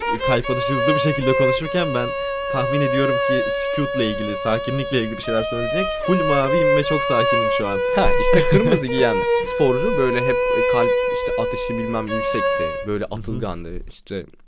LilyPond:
\new Staff \with { instrumentName = "violin" } { \time 4/4 \tempo 4 = 149 ais'8 c''8 cis''2 c''4 | cis''1~ | cis''1~ | cis''4 dis''2 cis''4 |
c''4 cis''2 b'4~ | b'2 ais'4. b'8~ | b'1~ | b'2 cis''2 | }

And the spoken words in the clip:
kalp atışı hızlı bir şekilde konuşurken ben tahmin ediyorum ki sükutle ilgili sakinlikle ilgili bir şeyler söyleyecek. Full maviyim ve çok sakinim şu an. Ha işte kırmızı giyen sporcu böyle hep kalp işte atışı bilmem yüksekti. Böyle atılgandı. işte